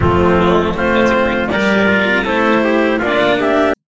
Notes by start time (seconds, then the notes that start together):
0.00 F3 A3 C4 F4
0.74 A3 C4 F4 C5
1.49 G3 G4 A#4 D5
1.87 F4
2.24 A3 E4 A4 C5
2.63 G4
2.99 A#3 D4 F4 D5
3.39 G4 E5